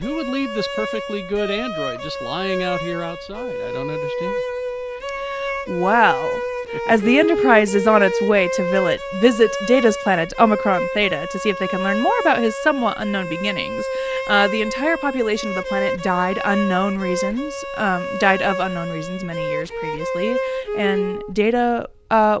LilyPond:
\new Staff \with { instrumentName = "violin" } { \time 4/4 \tempo 4 = 90 cis''2 dis''4 cis''4~ | cis''4 b'2~ b'8 cis''8~ | cis''8 b'4. ais'8 gis'4 ais'8~ | ais'8 c''4 cis''2 c''8~ |
c''8 cis''2. c''8~ | c''2. cis''8 c''8 | cis''4. c''8 cis''2~ | cis''4 c''8 ais'8 c''4 gis'4 | }